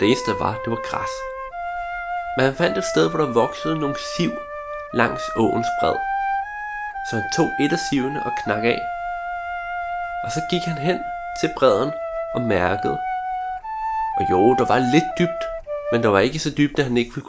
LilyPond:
\new Staff \with { instrumentName = "flute" } { \time 4/4 \tempo 4 = 119 b'4 c''2 f''4~ | f''4 e''4 d''2~ | d''4.~ d''16 dis''4 f''4 g''16~ | g''8. gis''4 g''2 gis''16~ |
gis''8. f''2.~ f''16~ | f''2. e''4~ | e''4 fis''2 a''4 | g''4 fis''4 e''4 d''4 | }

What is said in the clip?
Det eneste der var, det var græs. Men fandt et sted, hvor der voksede nogle siv langs åens bred. Så han tog et af sivene og knak af. Og så gik han hen til bredden og mærkede. Og jo, der var lidt dybt, men der var ikke så dybt, at han ikke ville